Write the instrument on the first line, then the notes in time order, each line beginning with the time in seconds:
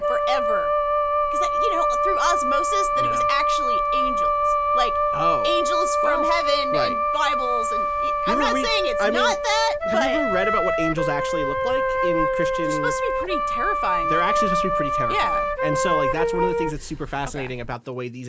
flute
0.00 D5
9.80 E5
10.96 C5
13.28 D5
15.57 C5
16.16 A#4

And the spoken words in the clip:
forever because you know through osmosis that it was actually angels, like Oh. angels from Well, heaven right. and Bibles, and I'm not read- saying it's I mean, not that, Have but you ever read about what angels actually look like in Christian? they're supposed to be pretty terrifying. they're looking. actually supposed to be pretty terrifying. Yeah. And so like that's one of the things that's super fascinating about the way these